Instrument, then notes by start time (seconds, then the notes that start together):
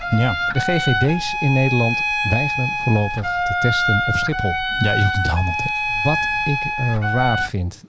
oboe
0.00 F5
0.54 F#5
1.07 G#5
3.22 F5
4.31 F#5
5.35 G#5
7.01 F#5